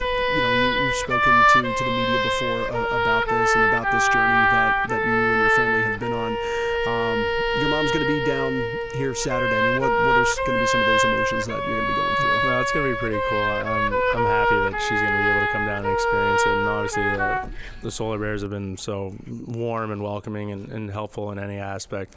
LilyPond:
\new Staff \with { instrumentName = "oboe" } { \time 4/4 \tempo 4 = 110 b'2 d''4 c''4~ | c''4 ais'4 a'4 g'4~ | g'4 a'2 ais'4~ | ais'1~ |
ais'4 c''4 ais'4 c''4~ | c''4 cis''2. | c''4 cis''8 b'8 ais'4 gis'4~ | gis'4 ais'2 gis'8 fis'8 | }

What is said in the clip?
you know, you, you've spoken to, to the media before uh, about this and about this journey that, that you and your family have been on. Um, your mom's going to be down here Saturday. I mean, what what are going to be some of those emotions that you're going to be going through? No, it's gonna be pretty cool. I'm I'm happy that she's gonna be able to come down and experience it. And obviously the the Solar Bears have been so warm and welcoming and, and helpful in any aspect